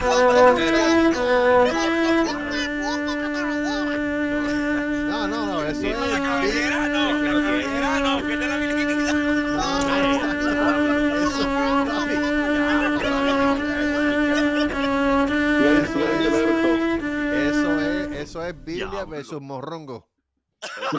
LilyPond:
\new Staff \with { instrumentName = "cello" } { \time 4/4 \tempo 4 = 106 b4 e'4 b4 e'4 | d'1~ | d'2~ d'8 cis'4 d'8~ | d'4. cis'4 d'4.~ |
d'4 cis'4 d'2 | cis'4 d'2 cis'4 | d'2 cis'4 d'4 | e'2 d'2 | }